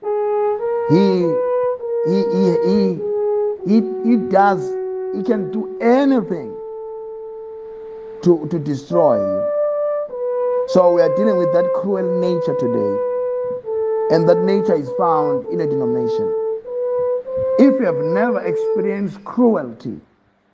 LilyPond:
\new Staff \with { instrumentName = "horn" } { \time 4/4 \tempo 4 = 101 gis'4 ais'4 b'4 ais'4~ | ais'4 gis'4 fis'2~ | fis'2 a'2~ | a'2. d''4~ |
d''4 b'4 c''2 | b'2. a'4~ | a'4 b'4 a'2 | b'4 c''4 b'4 a'4 | }